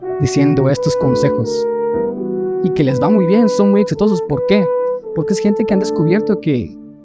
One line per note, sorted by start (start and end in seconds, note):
0.01 0.72 F#4
0.73 1.43 B4
1.43 2.14 A#4
2.16 2.85 F#4
2.85 3.92 B4
3.93 4.29 A4
4.29 5.00 B4
5.03 6.44 A4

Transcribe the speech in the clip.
diciendo estos consejos y que les va muy bien, son muy exitosos. ¿Por qué? Porque es gente que han descubierto que,